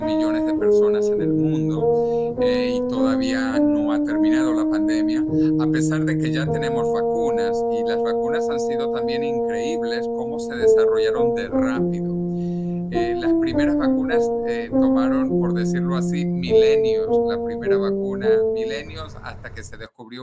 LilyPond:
\new Staff \with { instrumentName = "tuba" } { \time 4/4 \tempo 4 = 102 dis'4 gis4 dis4 ais4 | b4 c'4 d'4 dis'4~ | dis'4 dis2 ais4~ | ais1~ |
ais2 a4 ais8 c'8 | f2 f'8 e'8 d'8 c'8 | ais4 c'4 f2 | a4 ais4 g4 a4 | }